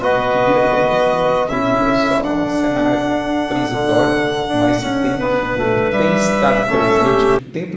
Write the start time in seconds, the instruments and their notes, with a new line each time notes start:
0.00 bassoon B3, trombone F#4, clarinet B4, violin D#5
1.48 bassoon C#4, trombone E4, clarinet A4, violin E5
2.22 bassoon D4, trombone D4, violin F#5
3.72 bassoon D3
4.48 bassoon D4
4.81 bassoon C#4
5.17 bassoon B3, clarinet B4
5.57 bassoon A3
5.90 bassoon G3, violin E5
6.67 bassoon A3, trombone C#4, clarinet A4
7.04 clarinet G4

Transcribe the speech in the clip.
a tudo que vira pano de fundo, que vira só cenário transitório, mas se tem uma figura que tem estado presente, que o tempo